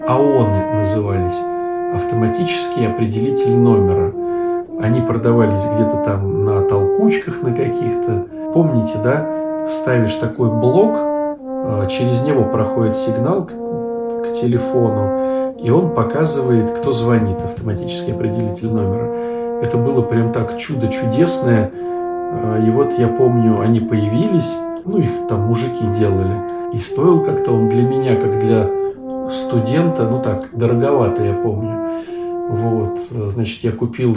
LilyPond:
\new Staff \with { instrumentName = "horn" } { \time 4/4 \tempo 4 = 58 dis'4 f'2 g'4 | f'8 e'8 d'4 g'4 f'4 | dis'2 d'4 c'4~ | c'4 ais4 c'4 ais4~ |
ais4 f4 ais2 | c'4 f'2 e'4 | f'2 g'2 | c'4. f'4 e'8 f'4 | }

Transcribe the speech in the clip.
АОНы назывались, автоматические определители номера. Они продавались где-то там на толкучках на каких-то. Помните, да? Ставишь такой блок, а, через него проходит сигнал к, к телефону, и он показывает, кто звонит, автоматический определитель номера. Это было прям так чудо чудесное. А, и вот я помню, они появились, ну их там мужики делали. И стоил как-то он для меня, как для студента, ну так, дороговато, я помню. Вот, значит, я купил